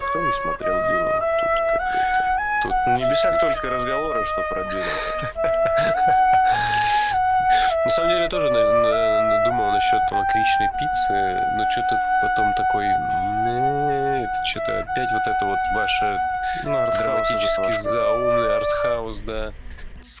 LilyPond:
\new Staff \with { instrumentName = "flute" } { \time 4/4 \tempo 4 = 101 cis''4 dis''4 e''4 fis''4 | gis''8 fis''8 e''4 dis''2~ | dis''4 e''4 fis''4 gis''4 | fis''4 e''4 d''4 e''4 |
fis''4 g''4 fis''2~ | fis''1~ | fis''8 e''8 fis''2. | e''2 d''2 | }